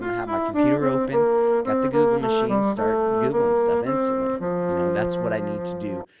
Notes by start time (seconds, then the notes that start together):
0.00 F4
0.26 E4
0.53 D4
0.80 C4
1.11 A#3
1.64 C4
1.92 A#3
2.21 A3
2.48 G3
2.76 A3
3.31 A#3
3.84 C4
4.39 F3